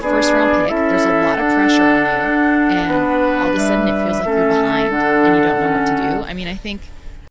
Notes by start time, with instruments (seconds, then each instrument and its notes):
0.00 bassoon B3, clarinet D4, oboe G#4, flute D5
0.66 bassoon C#4, clarinet E4, oboe A4, flute E5
1.34 clarinet D4, bassoon D4, flute F#5
2.86 bassoon B3, oboe B4
3.55 bassoon G3, flute E5
4.24 bassoon A3, clarinet C#4, oboe A4
4.88 bassoon D3, clarinet D4, flute F#5
5.56 clarinet C#4